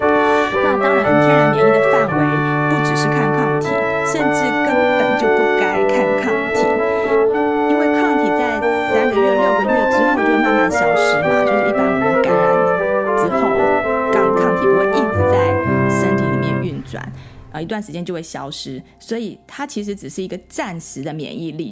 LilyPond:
<<
  \new Staff \with { instrumentName = "trumpet" } { \time 4/4 \tempo 4 = 115 d''4. e''8 fis''4 e''4 | d''2. e''4 | fis''4 g''4 fis''4 e''4~ | e''2 fis''2~ |
fis''8 g''4 ais''4 a''4 g''8~ | g''8 f''4 g''8 f''8 e''4 d''8~ | d''4. e''2 d''8~ | d''4. c''2~ c''8 | }
  \new Staff \with { instrumentName = "horn" } { \time 4/4 a'4 b'8 cis''8 d''4 cis''4 | a'1~ | a'4 b'4 fis'4 b'4 | a'1~ |
a'8 ais'8 c''8 d''4 c''4 ais'8 | c''8 d''2~ d''8 c''4~ | c''8 b'8 a'8 g'4 a'4. | g'4 f'8 e'2~ e'8 | }
  \new Staff \with { instrumentName = "trombone" } { \time 4/4 fis'4 g'4 a'4. g'8 | fis'2. e'4 | d'1 | cis'8 d'8 e'8 cis'8 d'2~ |
d'4. g'8 f'8 dis'8 f'8 g'8 | a'8 ais'8 gis'8 g'4. a'16 ais'16 a'8~ | a'8 g'8 f'8 e'8 d'8 c'4.~ | c'8 a8 b4 g2 | }
  \new Staff \with { instrumentName = "tuba" } { \time 4/4 d'4 g4 d4 a4 | d2. cis'4 | d'4 b4 a4 g4 | a8 b8 cis'8 a8 d'2~ |
d'8 ais8 a8 g4 c'8 d'8 dis'8~ | dis'8 ais4 b4 c'4 f8~ | f8 g4 c'8 b8 a8 g8 f8 | g4 g,4 c2 | }
>>